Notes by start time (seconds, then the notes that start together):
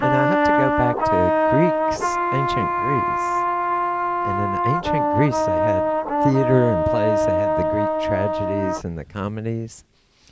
0.00 D4
1.00 D#4
2.01 F4
4.83 D4
5.31 D#4
6.08 D4
6.32 D#4